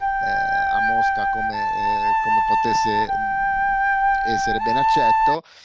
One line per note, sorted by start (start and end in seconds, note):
0.00 1.52 G5
1.52 3.06 A5
3.07 4.58 G5
4.58 5.35 A5